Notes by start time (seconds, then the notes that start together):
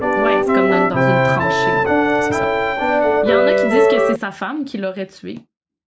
0.00 B3 D4 G4 D5
0.45 C4 E5
0.70 D4
0.90 C3 E4 C5 G5
1.39 C#4 A4 A5
1.85 D4 F#5
2.30 C#4 E4 G5
2.78 B3 D4 D5
3.00 A3 F#5
3.25 G3 B4 E5
3.69 A3 A4 C#5
3.95 G4